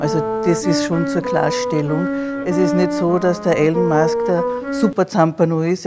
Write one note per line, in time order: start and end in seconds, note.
0.00 0.61 A3
0.61 0.90 D4
0.90 1.21 C#4
1.21 1.82 B3
1.85 2.47 C#4
2.48 3.06 D4
3.06 3.68 G#3
3.72 4.34 A#3
4.34 4.61 B3
4.61 4.92 C#4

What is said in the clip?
Also das ist schon zur Klarstellung. Ja. Es ist nicht so, dass der Elon Musk der super Zampano ist.